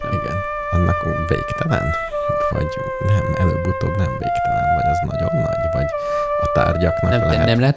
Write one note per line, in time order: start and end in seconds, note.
0.00 1.67 D5
1.67 2.10 E5
2.10 2.53 D5
2.53 4.20 C5
4.20 5.05 F5
5.09 5.92 E5
5.92 6.72 D5
6.72 7.56 E5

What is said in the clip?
nem? igen. Annak végtelen? Vagy nem, előbb-utóbb nem végtelen? Vagy az nagyon nagy? Vagy a tárgyaknak Nem, lehet? nem lehet